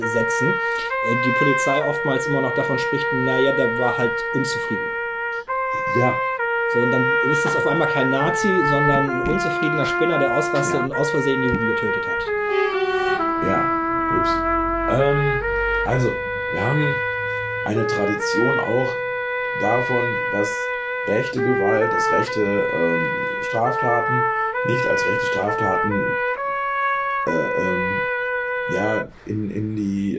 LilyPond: \new Staff \with { instrumentName = "trumpet" } { \time 4/4 \tempo 4 = 66 ais'4 c''4 ais'2~ | ais'2 c''4 ais'4~ | ais'4 a'4 f'2 | ais'4. gis'8 fis'8 e'4.~ |
e'8 gis'8 ais'8 b'2 gis'8 | ais'8 b'2. g'8 | a'8 b'4. a'4 b'4 | a'8 b'8 cis''4 b'2 | }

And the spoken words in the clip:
setzen. Äh, die Polizei oftmals immer noch davon spricht, naja, der war halt unzufrieden. Ja. So, und dann ist das auf einmal kein Nazi, sondern ein unzufriedener Spinner, der ausrastet Ja. und aus Versehen Juden getötet hat. Ja, ups. Ähm, also, wir haben eine Tradition auch davon, dass rechte Gewalt, dass rechte ähm, Straftaten nicht als rechte Straftaten äh, ähm, ja, in, in die